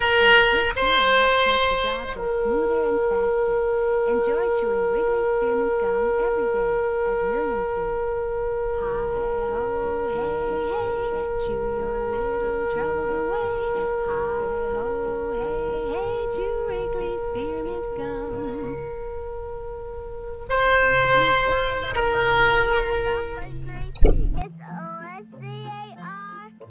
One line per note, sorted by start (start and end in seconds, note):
0.00 0.73 A#4
0.75 2.16 C5
2.16 20.45 A#4
20.49 21.95 C5
21.95 23.41 A#4